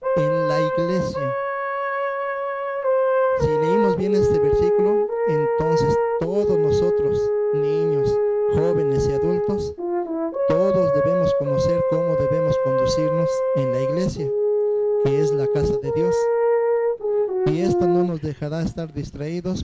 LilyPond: \new Staff \with { instrumentName = "horn" } { \time 4/4 \tempo 4 = 106 c''2 cis''2~ | cis''4 c''4 ais'4 gis'4~ | gis'4 ais'2 gis'4~ | gis'1~ |
gis'4~ gis'16 f'8 e'8 cis''4.~ cis''16~ | cis''16 c''2.~ c''8.~ | c''4 gis'2. | ais'2 gis'8 fis'8 f'4 | }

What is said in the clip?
en la iglesia. Si leímos bien este versículo, entonces todos nosotros, niños, jóvenes y adultos, todos debemos conocer cómo debemos conducirnos en la iglesia, que es la casa de Dios. Y esto no nos dejará estar distraídos